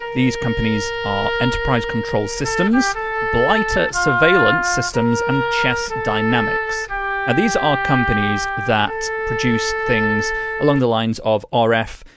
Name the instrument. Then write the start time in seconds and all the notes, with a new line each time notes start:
oboe
0.00 A#4
2.44 A4
2.72 G4
2.94 A4
3.92 F4
4.93 A#4
5.89 A4
6.89 G4
8.87 A4